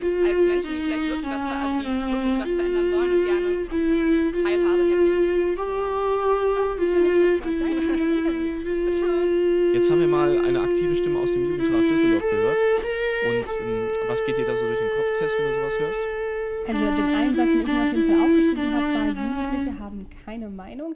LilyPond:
\new Staff \with { instrumentName = "viola" } { \time 4/4 \tempo 4 = 97 f'4 dis'4 cis'4 c'4 | f'2 e'4 f'4~ | f'4 g'2 f'4 | e'2 f'2~ |
f'2~ f'8. e'4 a'16~ | a'8. ais'4 a'2~ a'16~ | a'2. d'4 | e'8 d'8 e'4 d'4 cis'4 | }